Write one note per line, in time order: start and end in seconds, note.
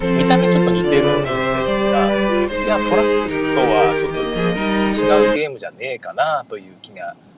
0.00 0.83 F3
0.00 0.41 C4
0.00 1.00 A4
0.00 0.83 C5
0.41 1.24 F4
0.83 1.23 D3
0.83 1.24 D5
1.02 1.22 B4
1.23 1.65 C3
1.23 2.29 G4
1.23 2.06 C5
1.23 1.66 E5
1.66 2.49 G3
1.66 2.47 D5
2.06 2.47 B4
2.29 2.49 F4
2.47 3.28 G#3
2.47 4.14 D#4
2.47 3.28 C5
2.47 2.89 C5
2.89 3.30 G#4
3.28 4.32 D#3
3.28 4.34 G4
3.28 4.11 A#4
4.14 4.55 A#3
4.14 4.97 D#5
4.35 4.55 F3
4.35 4.53 G#4
4.53 4.97 G3
4.53 5.36 D#4
4.53 4.94 A#4
4.95 5.36 G#3
4.95 5.36 G#4
4.95 5.36 C5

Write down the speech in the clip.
見た目ちょっと似てるんですが、いや、トラックスとはちょっと違うゲームじゃねえかなという気が